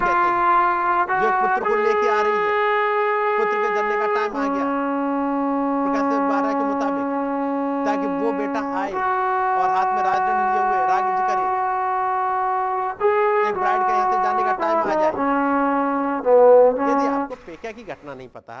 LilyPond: \new Staff \with { instrumentName = "trombone" } { \time 4/4 \tempo 4 = 111 f'2 fis'4 gis'4~ | gis'1 | cis'1~ | cis'1~ |
cis'8 fis'2.~ fis'8~ | fis'1 | gis'4 fis'2 e'8 dis'8 | cis'2 b4 cis'4 | }